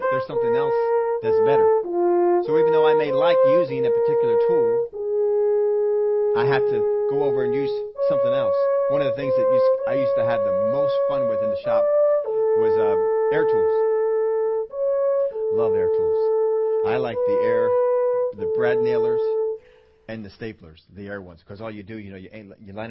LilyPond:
\new Staff \with { instrumentName = "horn" } { \time 4/4 \tempo 4 = 98 c''8 ais'4. a'4 f'4 | ais'4 c''4 ais'2 | gis'1~ | gis'4 cis''2 c''4 |
cis''2. d''4 | a'1 | cis''4 a'2. | b'2 a'2 | }